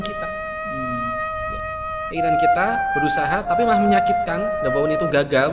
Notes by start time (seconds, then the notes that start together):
0.00 D#5
2.14 F5
2.55 G5
3.44 F5
4.26 D#5